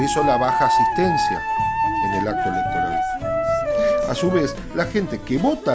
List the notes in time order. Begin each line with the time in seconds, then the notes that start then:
0.00 G#5
0.46 A5
0.91 G#5
1.35 A5
2.28 F#5
3.21 E5
3.65 D5
4.14 C#5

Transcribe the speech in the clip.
eso la baja asistencia en el acto electoral. A su vez, la gente que vota